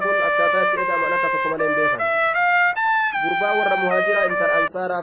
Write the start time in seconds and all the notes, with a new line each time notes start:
0.00 D5
0.77 C5
1.58 D5
1.98 E5
2.34 F5
2.75 A5
3.12 G5
3.90 D#5
4.29 D5